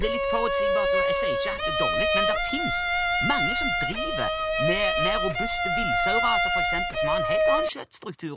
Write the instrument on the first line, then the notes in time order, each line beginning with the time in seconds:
violin
0.01 C#5
1.59 D#5
2.35 F5
3.95 D#5
5.34 F5
6.94 D#5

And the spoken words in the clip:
det er litt forutsigbart, og jeg sier ikke at det er dårlig, men det fins mange som driver med mer robuste villsauraser, eksempel, som har en helt annen kjøttstruktur